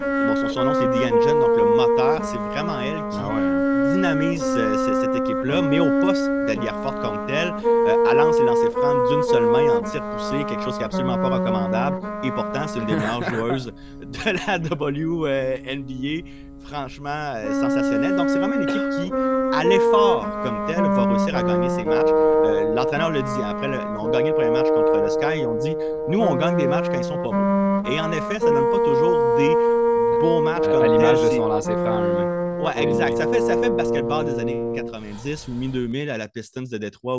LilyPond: \new Staff \with { instrumentName = "bassoon" } { \time 4/4 \tempo 4 = 55 cis'8 c'8 ais4 gis4 cis'4 | c'4 cis'4 gis4 ais4 | b8 ais8 gis4 fis4 gis4 | cis1 |
cis'4. c'8 ais8 gis8 g8 f8 | dis4 gis4 dis2 | f4 g8 gis8 ais2 | dis4 f4 ais,2 | }